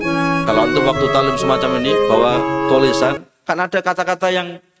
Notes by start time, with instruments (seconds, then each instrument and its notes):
0.00 tuba E3, clarinet C#4, saxophone C#5, violin G#5
0.47 tuba D#3, clarinet F#4, violin F#5
0.71 saxophone C5
0.92 tuba C#3, clarinet G#4, saxophone C#5, violin E5
1.37 tuba F#3, clarinet A4, violin D#5
1.82 tuba G#3, clarinet G#4, saxophone C5
2.08 clarinet F#4
2.27 tuba C#3, clarinet E4, saxophone G#4, violin C#5